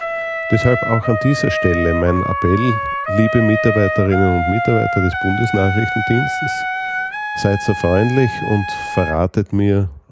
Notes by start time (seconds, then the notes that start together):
0.00 E5
1.03 D#5
2.05 C#5
3.06 D#5
4.10 F5
5.12 F#5
7.11 G#5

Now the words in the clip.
Deshalb auch an dieser Stelle mein Appell, liebe Mitarbeiterinnen und Mitarbeiter des Bundesnachrichtendienstes, seid so freundlich und verratet mir